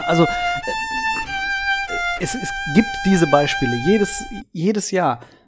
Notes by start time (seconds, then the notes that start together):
0.00 F5
0.62 A5
1.26 G5
1.87 F5
2.22 G5